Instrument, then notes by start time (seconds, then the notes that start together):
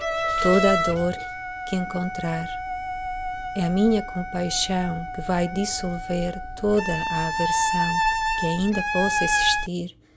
violin
0.00 E5
0.95 F#5
6.77 A5
8.72 G#5